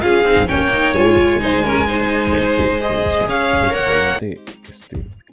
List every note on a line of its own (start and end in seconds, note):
0.00 0.24 C#4
0.00 0.23 F4
0.00 0.47 G#4
0.00 0.47 F5
0.24 0.47 C4
0.24 0.47 D#4
0.47 0.96 A#3
0.47 0.70 C#4
0.47 1.40 C#5
0.47 0.93 G5
0.72 0.95 D#4
0.93 3.27 G#3
0.93 1.40 F4
0.93 2.79 G#5
1.40 1.63 D#4
1.40 1.64 C5
1.63 1.86 C#4
1.63 1.87 A#4
1.87 2.80 D#4
1.87 3.27 C5
2.80 3.69 G#4
2.80 3.27 D#5
3.27 3.73 C#4
3.27 4.19 C#5
3.27 3.74 F5
3.69 4.19 A#3
3.69 4.16 A#4
3.69 4.19 F#5